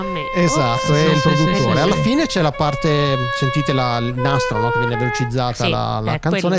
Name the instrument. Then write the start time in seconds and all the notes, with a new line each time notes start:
oboe
0.00 C5
2.53 C#5
4.16 B4
4.53 A#4
4.91 G#4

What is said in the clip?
a me. Esatto, Oh, è sì, il produttore. sì, sì, Alla sì. fine c'è la parte, sentite la- il nastro no? che viene velocizzata, Sì, la, la canzone